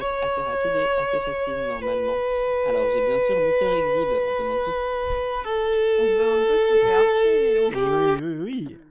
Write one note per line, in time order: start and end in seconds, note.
0.00 1.81 C#5
1.81 5.44 B4
5.44 7.71 A4
7.74 8.19 G4